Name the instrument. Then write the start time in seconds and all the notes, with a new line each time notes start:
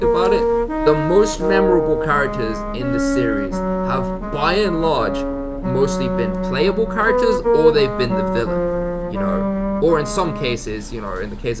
bassoon
0.00 A#3
0.67 D#4
1.38 D#3
2.10 G#3
2.78 C#4
3.50 F#3
4.20 G#3
4.93 C#3
5.61 F#3
7.03 B3
7.43 A#3
7.74 G#3
8.08 F#3
8.44 F3
9.13 G3
9.86 G#3